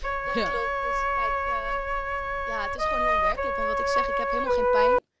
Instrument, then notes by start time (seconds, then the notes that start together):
flute
0.03 C#5
2.78 D#5
3.36 C#5
4.45 B4